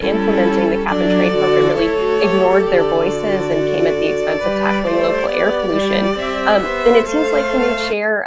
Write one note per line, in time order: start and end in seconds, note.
0.00 0.89 G3
0.00 0.88 C#4
0.00 0.86 E4
0.00 0.87 A4
0.86 1.33 F#3
0.86 1.29 D4
0.86 4.38 A4
0.86 1.75 D5
1.29 1.78 D3
1.29 1.73 F#4
1.75 2.67 A3
1.75 1.97 E4
1.75 2.63 C#5
1.97 2.19 F#4
2.21 3.07 G4
2.66 4.43 D3
2.66 6.18 D5
3.07 4.40 F#4
4.38 4.87 G3
4.38 7.06 G4
4.38 4.82 B4
4.86 5.25 A3
4.86 5.27 C5
5.25 5.69 B3
5.25 6.59 D5
5.72 6.15 G3
6.15 6.59 C4
6.15 7.06 E5
6.61 7.05 B3
6.61 7.93 C5
7.05 7.93 A3
7.05 7.93 A4
7.05 7.93 F5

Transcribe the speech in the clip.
implementing the cap and trade program really ignored their voices and came at the expense of tackling local air pollution. Um, and it seems like the new chair,